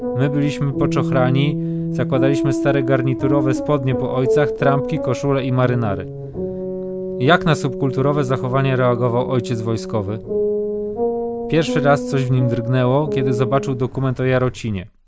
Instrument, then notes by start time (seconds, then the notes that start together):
tuba
0.00 B3
0.72 E3
2.13 E4
3.19 D#4
3.54 C#4
3.90 B3
4.23 A3
4.60 B3
4.94 C#4
5.63 C#3
6.35 F#3
10.27 G#3
10.95 A#3
11.66 B3
12.36 C#4
13.04 G#3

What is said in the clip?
My byliśmy poczochrani, zakładaliśmy stare garniturowe spodnie po ojcach, trampki, koszule i marynary. Jak na subkulturowe zachowanie reagował ojciec wojskowy? Pierwszy raz coś w nim drgnęło, kiedy zobaczył dokument o Jarocinie.